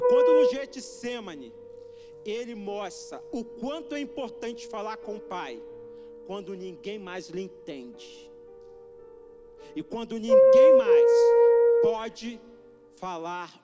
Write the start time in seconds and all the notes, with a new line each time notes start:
0.00 B4
0.56 A#4
10.28 C5
10.85 A#4